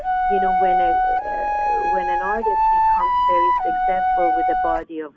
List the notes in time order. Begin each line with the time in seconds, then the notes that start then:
0.00 F#5
1.18 G#5
2.41 A5
2.99 B5
3.58 F#5